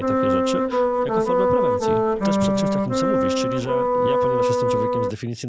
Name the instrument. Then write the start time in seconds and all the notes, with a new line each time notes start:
bassoon
0.00 C4
0.69 B3
1.07 A3
1.24 B3
1.79 A3
2.19 G3
2.88 C4
3.66 B3